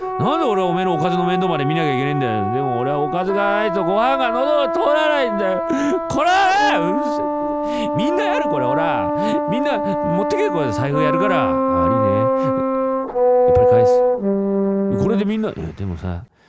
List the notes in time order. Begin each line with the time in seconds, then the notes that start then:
0.00 F#4
3.27 E4
6.57 D4
10.89 C4
13.12 B3
14.18 G3